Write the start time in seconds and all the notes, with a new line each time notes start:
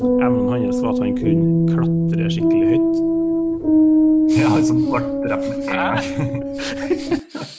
0.00 B3
1.22 E3
2.39 E4
3.63 D#4
4.83 C#4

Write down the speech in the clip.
evnen hans var at han kunne klatre skikkelig høyt? Ja, han som ble drept med en gang.